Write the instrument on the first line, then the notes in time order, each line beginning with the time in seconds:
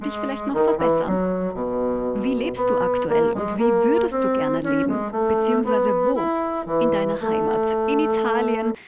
bassoon
0.00 G#3
0.53 D#3
0.77 E3
1.07 F#3
1.53 B2
2.56 B3
3.08 A#3
3.34 G#3
3.58 A#3
4.10 C4
4.63 C#4
4.87 G#3
5.11 A3
5.64 B3
6.14 E4
6.65 E3
7.20 A3